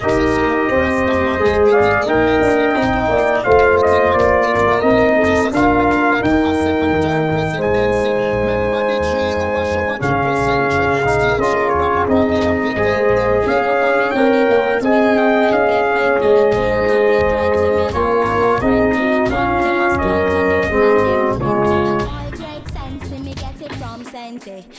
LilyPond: <<
  \new Staff \with { instrumentName = "trumpet" } { \time 4/4 \tempo 4 = 87 dis''2~ dis''8 f''8 g''4~ | g''4 f''8 dis''8 d''4 dis''4 | f''4 g''2 gis''4~ | gis''2~ gis''8 f''4.~ |
f''8 dis''8 cis''8 dis''2 f''8~ | f''8 g''4 gis''8 g''8 f''4 dis''8~ | dis''2 cis''4 dis''4 | f''4 dis''2 cis''4 | }
  \new Staff \with { instrumentName = "horn" } { \time 4/4 ais'4 c''4. d''8 dis''4~ | dis''8 d''8 c''4. ais'4 a'8 | ais'2. c''4~ | c''2~ c''8 gis'4.~ |
gis'2~ gis'8 c''4 cis''8~ | cis''4. dis''4. cis''4 | c''2 ais'4 gis'8 fis'8 | f'4 ais'4 gis'8 fis'8 f'4 | }
  \new Staff \with { instrumentName = "trombone" } { \time 4/4 g'2 gis'4 ais'4 | dis'4 f'2 dis'4 | f'4 dis'2.~ | dis'2~ dis'8 cis'4. |
dis'8 f'4 dis'4 gis'4.~ | gis'8 ais'4 gis'2~ gis'8~ | gis'2 f'4 dis'4 | cis'2 c'4 gis4 | }
  \new Staff \with { instrumentName = "tuba" } { \time 4/4 dis'4 c'4 gis4 dis'8 d'8 | c'8 ais8 a4 ais4 c'4 | d'4 dis'4 dis4 gis4~ | gis2~ gis8 cis4.~ |
cis8 cis'4 c'4 gis4 cis'8~ | cis'8 c'8 ais8 c'4 cis'4 gis8~ | gis2 ais4 c'4 | cis'4 fis4 gis4 cis4 | }
>>